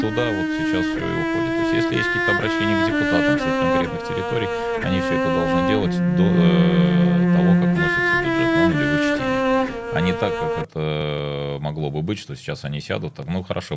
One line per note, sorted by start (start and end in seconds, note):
0.00 0.97 D#4
0.99 1.94 E4
1.94 2.42 F4
2.43 2.90 E4
2.90 3.38 D4
3.38 3.85 C4
3.85 4.82 A#3
4.83 5.80 C4
5.83 7.76 F3
7.76 8.23 F4
8.23 8.71 E4
8.72 9.18 D4
9.18 9.66 C4
9.68 10.65 A#3